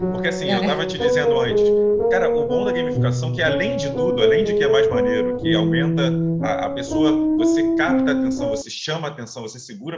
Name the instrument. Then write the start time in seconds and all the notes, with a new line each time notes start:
tuba
0.00 F#3
0.99 B3
1.23 A#3
1.49 G#3
1.99 A#3
2.48 B3
2.95 B2
3.45 C#4
3.95 B3
4.19 A3
4.44 G#3
4.65 A3
4.90 B3
5.42 E3
6.40 C#4
6.91 D#4
7.38 E4
7.86 C4
8.38 C#4